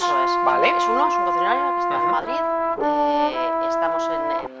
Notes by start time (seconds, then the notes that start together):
0.00 F4
2.22 E4
2.79 D4
3.32 E4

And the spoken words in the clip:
Eso es. ¿Vale? Es uno, es un concesionario que está en Madrid, eh, estamos en,